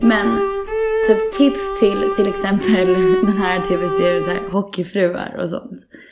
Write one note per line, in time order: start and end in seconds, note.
0.01 0.66 G4
0.67 1.31 A4
1.32 2.60 G4
2.60 3.23 F#4
3.23 4.52 G4